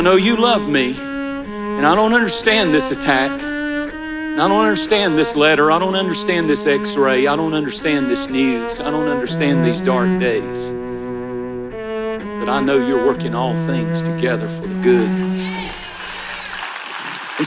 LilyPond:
\new Staff \with { instrumentName = "cello" } { \time 4/4 \tempo 4 = 123 gis2 cis'4 gis4 | ais4 c'4 cis'4 d'4 | dis'2 ais4 gis4~ | gis1 |
cis'4 ais4 b4 e4 | fis4 b,2. | a4 gis4 b4 e4~ | e2 fis2 | }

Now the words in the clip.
know you love me. And I don't understand this attack. And I don't understand this letter. I don't understand this x ray. I don't understand this news. I don't understand these dark days. But I know you're working all things together for the good. And